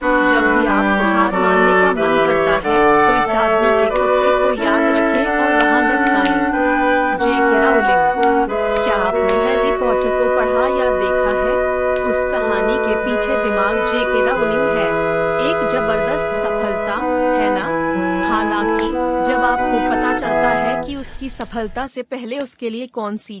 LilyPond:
<<
  \new Staff \with { instrumentName = "flute" } { \time 4/4 \tempo 4 = 92 b'4. cis''8 d''4 e''4 | fis''4 e''4 d''4 e''4 | fis''2 g''4 fis''8 e''8 | fis''4 e''2 dis''4~ |
dis''1~ | dis''2 e''2~ | e''2 fis''4 gis''4~ | gis''4 fis''2 e''4 | }
  \new Staff \with { instrumentName = "oboe" } { \time 4/4 fis'4 g'4 a'4 b'8 cis''8 | d''4 cis''4 b'4 a'4~ | a'2 b'4 fis'4~ | fis'4 b'4 cis''4 b'4~ |
b'1~ | b'1~ | b'1~ | b'4. fis'8 b'8 a'8 gis'4 | }
  \new Staff \with { instrumentName = "clarinet" } { \time 4/4 d'4. e'8 fis'4 g'4 | a'4. g'8 fis'4 e'4 | d'2. cis'4 | b8 cis'8 gis'4 fis'2~ |
fis'1 | gis'4 a'8 fis'8 gis'2~ | gis'2 dis'4 e'4~ | e'2 dis'4 b4 | }
  \new Staff \with { instrumentName = "bassoon" } { \time 4/4 b8 a8 g4 fis4 e4 | d4 a4 b4 cis'4 | d'4 cis'4 b4 ais4 | b8 ais8 gis4 ais4 b4~ |
b2. a4 | gis4 b4 e2~ | e4 gis4 b4 e8 fis8 | gis8 a8 b4 b,4 e4 | }
>>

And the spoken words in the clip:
जब भी आपको हार मानने का मन करता है तो इस आदमी के कुत्ते को याद रखें और वहाँ लटकाएँ। जे के राउलिंग क्या आपने हैरी पॉटर को पढ़ा या देखा है? उस कहानी के पीछे दिमाग जे के राउलिंग है। एक ज़बरदस्त सफलता है ना? हालाँकि जब आपको पता चलता है कि उसकी सफलता से पहले उसके लिए कौन सी